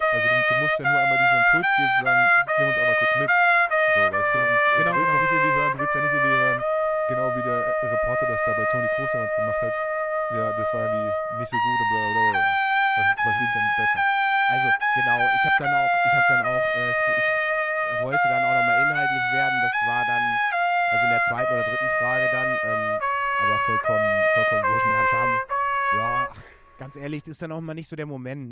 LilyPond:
\new Staff \with { instrumentName = "trumpet" } { \time 4/4 \tempo 4 = 73 dis''4 f''4 g''8 f''8 dis''4 | f''8 dis''8 d''4 c''4 d''4 | dis''1~ | dis''2 ais''4 g''4 |
gis''4 g''4 gis''8 g''8 f''4 | dis''2 f''4 fis''4 | gis''4 f''4 dis''2 | cis''4 dis''4 c''4 cis''4 | }